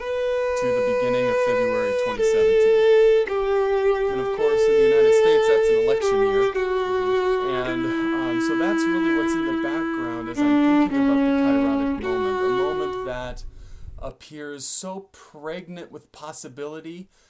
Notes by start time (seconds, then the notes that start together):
0.00 B4
2.17 A4
3.28 G4
4.37 A4
6.00 G4
6.55 F#4
7.67 E4
10.34 D4
10.90 C#4
12.02 F#4